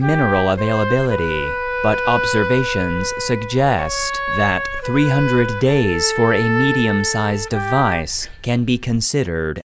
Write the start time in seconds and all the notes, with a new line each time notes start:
0.00 G4
0.56 C5
1.09 B4
3.77 C#5
4.82 B4
5.66 A4
7.51 G4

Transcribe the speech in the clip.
mineral availability but observations suggest that 300 days for a medium sized device can be considered